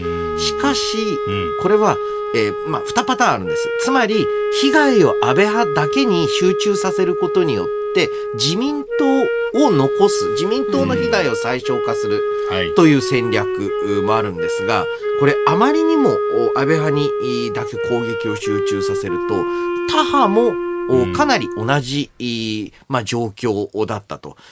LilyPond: \new Staff \with { instrumentName = "clarinet" } { \time 4/4 \tempo 4 = 88 gis'1~ | gis'4 ais'4 gis'2~ | gis'1~ | gis'4 ais'4 gis'2 |
ais'4 gis'2 fis'4 | gis'4 ais'4 gis'2~ | gis'2 ais'4 g'4 | f'1 | }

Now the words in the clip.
しかし、これは、えー、まあ、二パターンあるんです。つまり、被害を安倍派だけに集中させることによって、自民党を残す、自民党の被害を最小化するという戦略もあるんですが、これあまりにも安倍派にだけ攻撃を集中させると、他派もかなり同じ、まあ、状況だったと。